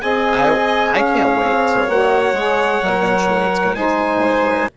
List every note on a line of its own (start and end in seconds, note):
0.00 0.94 C4
0.00 1.88 G#4
0.00 0.93 D#5
0.00 0.95 G#5
0.93 1.41 C#4
0.93 3.75 C#5
0.93 1.89 F5
1.42 1.88 C4
1.88 2.32 A#3
1.88 2.35 F#4
1.88 3.74 F#5
2.32 2.79 G#3
2.32 2.83 G#4
2.81 3.74 F#3
2.81 3.76 A#4
3.74 4.68 G#3
3.74 4.68 D#4
3.74 4.68 C5
3.74 4.68 G#5